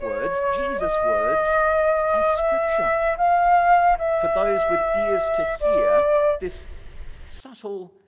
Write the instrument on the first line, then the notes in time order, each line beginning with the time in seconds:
flute
0.00 C#5
0.79 D#5
2.36 E5
3.17 F5
3.98 E5
5.60 D5